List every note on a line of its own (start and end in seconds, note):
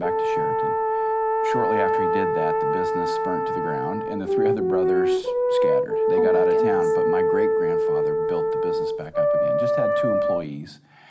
0.01 4.25 A4
4.25 4.57 G4
4.57 5.22 F#4
5.24 5.88 B4
5.88 9.13 A4
9.13 10.43 D5